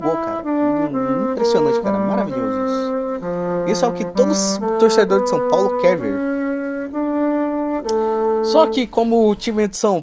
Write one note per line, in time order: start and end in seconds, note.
0.00 0.43 E4
0.43 0.89 D4
0.92 1.37 C4
1.37 1.82 A#3
1.82 2.28 G3
2.28 3.20 C4
3.21 4.13 F3
4.13 4.59 G3
4.59 5.06 A3
5.07 5.97 B3
5.97 6.89 C#4
6.92 7.83 D4
7.83 8.75 A3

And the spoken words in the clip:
gol, cara. Impressionante, cara. Maravilhoso isso. Isso é o que todo torcedor de São Paulo quer ver. Só que como o time de São